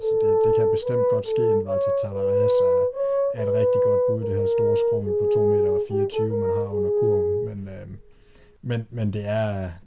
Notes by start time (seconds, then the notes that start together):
0.00 A4
0.81 B4
1.24 A4
1.65 C#5
2.11 B4
2.93 C#5
3.36 B4
4.21 A#4
5.02 G#4
5.89 G4
6.12 A4
6.30 A#4
6.69 G#4